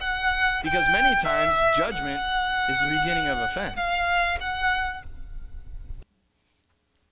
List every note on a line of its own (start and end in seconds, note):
0.00 0.62 F#5
0.65 1.24 G5
1.24 1.86 E5
1.91 3.76 F#5
3.76 4.38 F5
4.40 5.03 F#5